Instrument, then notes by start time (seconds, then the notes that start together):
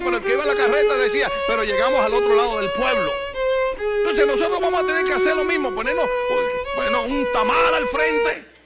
violin
0.00 F4
0.23 G4
0.43 G#4
1.25 C#5
1.68 C5
2.09 G#4
2.50 C#5
3.33 C5
3.77 G#4
4.58 F#4
5.83 B4
6.64 C#5
7.09 B4
7.92 A#4